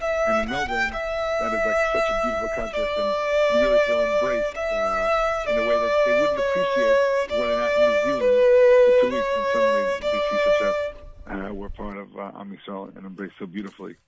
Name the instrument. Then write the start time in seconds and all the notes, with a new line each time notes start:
violin
0.00 E5
0.48 F#5
0.68 G5
0.93 E5
2.73 D5
4.55 E5
5.46 D5
6.36 C#5
7.29 D5
8.20 B4
9.10 C#5
10.01 D5